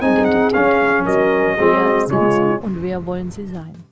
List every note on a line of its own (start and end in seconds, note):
0.00 0.52 C4
0.00 0.52 D#4
0.00 1.04 G#4
0.00 0.24 G#5
0.24 0.50 F#5
0.53 1.05 C#4
0.53 1.57 C#4
0.53 1.04 F5
1.04 1.57 F#3
1.04 1.56 A#4
1.04 2.09 D#5
1.56 2.07 G#3
1.56 2.09 C4
1.56 1.80 G#4
1.80 2.06 F#4
2.07 2.59 C#3
2.07 2.61 G#3
2.07 2.62 F4
2.07 2.61 C#5